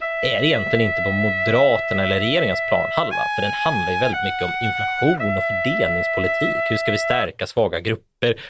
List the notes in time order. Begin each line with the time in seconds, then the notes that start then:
0.00 E5
3.10 G#5
4.13 F#5
5.19 E5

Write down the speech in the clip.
är egentligen inte på Moderaterna eller regeringens planhalva, för den handlar ju väldigt mycket om inflation och fördelningspolitik. Hur ska vi stärka svaga grupper?